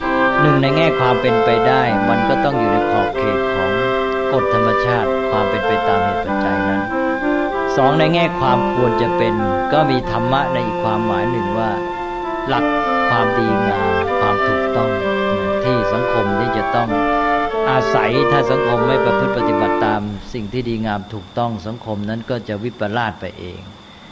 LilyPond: <<
  \new Staff \with { instrumentName = "flute" } { \time 4/4 \tempo 4 = 96 c''8 d''8 e''4 f''4 g''4 | f''4 e''2 d''4 | e''4 f''4 g''2~ | g''4 a''2 g''4 |
a''1 | f''4 g''4. f''8 e''4 | d''2 g''4 f''4 | e''4 d''2. | }
  \new Staff \with { instrumentName = "oboe" } { \time 4/4 g'4 c''2 b'4 | a'8 b'8 c''2 d''4 | c''2 b'4 c''4~ | c''1~ |
c''1 | d''4. b'8 c''8 d''4 c''8~ | c''4 b'4. cis''8 d''4 | cis''4 d''8 c''8 ais'4 a'4 | }
  \new Staff \with { instrumentName = "clarinet" } { \time 4/4 e'8 f'8 g'4 a'4 d'8 e'8 | f'4 g'2.~ | g'4 a'4 d'4 e'8 f'8 | g'4 f'2~ f'8 e'8 |
f'1 | a'4 g'2.~ | g'2. a'4~ | a'8 g'8 f'8 fis'8 g'4 f'4 | }
  \new Staff \with { instrumentName = "bassoon" } { \time 4/4 c4 c'8 b8 a4 g4 | d4 c4 c'4 b4 | c'8 b8 a4 g4 c'8 d'8 | e'8 c'8 f8 g8 a8 f8 c'4 |
f2. f'8 e'8 | d'8 c'8 b8 g8 a8 b8 c'4 | g4 g'8 f'8 e'4 d'4 | a4 ais4 a8 g8 d'4 | }
>>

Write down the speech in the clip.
หนึ่งในแง่ความเป็นไปได้ มันก็ต้องอยู่ในขอบเขตของกฎธรรมชาติ ความเป็นไปตามเหตุปัจจัยนั้นสองในแง่ความควรจะเป็นก็มีธรรมะในอีกความหมายหนึ่งว่าหลักความดีงาม ความถูกต้องนะที่สังคมที่จะต้องอาศัยถ้าสังคมไม่ประพฤติปฏิบัติตามสิ่งที่ดีงามถูกต้องสังคมนั้นก็จะวิปลาสไปเอง